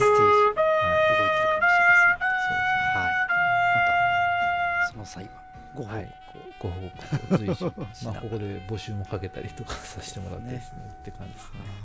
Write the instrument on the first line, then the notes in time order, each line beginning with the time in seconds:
trumpet
0.00 G#4
0.56 D#5
1.60 F5
2.20 F#5
3.28 F5
4.92 F#5